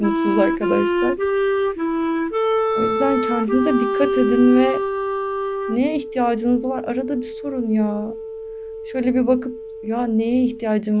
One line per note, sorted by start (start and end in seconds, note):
0.00 0.58 E4
0.59 1.16 F4
1.16 1.74 G4
1.75 2.30 E4
2.30 3.46 A4
3.47 5.77 G4
5.77 10.68 A4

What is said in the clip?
mutsuz arkadaşlar. O yüzden kendinize dikkat edin ve neye ihtiyacınız var? Arada bir sorun ya. Şöyle bir bakıp ya neye ihtiyacım